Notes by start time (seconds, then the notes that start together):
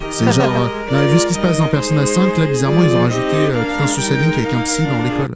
0.00 D#3 G4 A#4 D#5
0.19 F3
0.45 G3
0.66 G#3
0.87 A#3 F4 D5
1.08 G#3
1.33 G3 D#4 D#5
1.56 D#3
1.72 G#3 G#4 C5
2.64 G3 F4 D5
2.89 F3
3.08 C4 D#4 G4 D#5
3.52 A#3 D4 A#4 F5
3.75 G#3
3.96 G3 D#4 G5
4.22 G#3
4.42 A#3 F5
4.83 A#2 D4
5.08 G#4